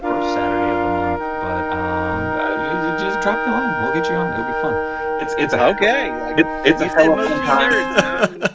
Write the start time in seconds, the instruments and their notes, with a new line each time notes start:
0.00 bassoon D4, clarinet F4, oboe A#4, flute F5
1.18 clarinet D#4, bassoon D#4, flute G5
3.55 bassoon D#3
5.89 bassoon D#4
7.05 bassoon C4, oboe C5, flute G#5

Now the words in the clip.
first Saturday of the month, but um, uh, j- j- just drop me a line. We'll get you on. It'll be fun. It's it's a Okay. I- it's, it's a you said hell of a fun time. nerds.